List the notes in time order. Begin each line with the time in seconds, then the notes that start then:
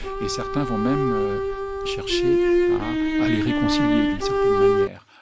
0.03 G4
2.09 F4
2.81 D#4
3.47 D4
4.20 G4